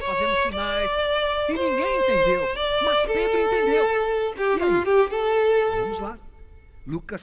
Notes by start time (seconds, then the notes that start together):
0.00 C#5
0.51 D5
1.55 C5
2.55 D5
3.06 A4
4.37 G4
4.59 F4
4.85 G4
5.10 A4